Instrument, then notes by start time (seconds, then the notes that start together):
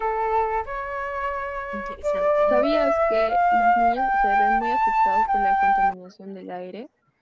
flute
0.00 A4
0.65 C#5
2.02 D5
2.62 E5
3.28 F5
3.95 G5
4.60 A5
5.27 G5